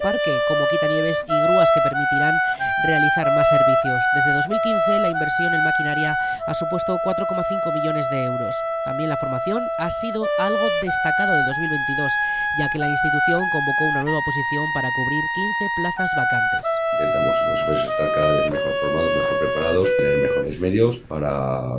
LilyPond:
\new Staff \with { instrumentName = "clarinet" } { \time 4/4 \tempo 4 = 94 d''2 e''4 fis''4 | g''4 e''4 fis''4 e''4 | fis''2 e''2~ | e''1 |
d''4 fis''4 gis''2 | fis''4 gis''4 ais''2~ | ais''4 fis''4 e''2 | dis''4 cis''2 b'4 | }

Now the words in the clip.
parque, como quitanieves y grúas que permitirán realizar más servicios. Desde 2015, la inversión en maquinaria ha supuesto 4,5 millones de euros. También la formación ha sido algo destacado de 2022, ya que la institución convocó una nueva posición para cubrir 15 plazas vacantes. Intentamos pues, pues, estar cada vez mejor formados, mejor preparados, tener mejores medios para